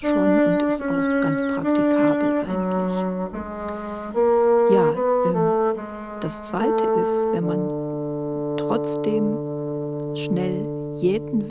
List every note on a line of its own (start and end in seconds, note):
0.02 0.78 D4
0.78 1.61 C#4
1.63 2.45 D4
2.47 3.29 F#3
3.32 4.13 G#3
4.13 4.93 A#3
4.93 5.32 B3
5.32 5.73 A3
5.75 6.57 G#3
6.57 7.39 A3
7.39 11.50 D3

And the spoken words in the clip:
schon und ist auch ganz praktikabel eigentlich. Ja, ähm, das Zweite ist, wenn man trotzdem schnell jäten